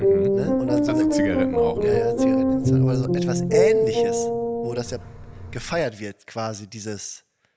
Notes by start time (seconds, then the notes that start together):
0.00 G3
0.46 C4
0.67 D4
0.87 D#4
1.09 D4
1.33 C4
1.53 A#3
1.76 G#3
1.93 A#3
2.17 C4
2.64 C3
3.07 F3
3.50 A3
3.93 A#3